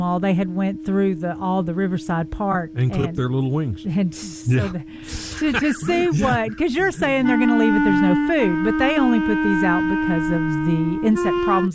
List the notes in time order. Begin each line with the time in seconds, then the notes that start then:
0.00 D#4
7.21 D4
8.36 D#4
11.12 F4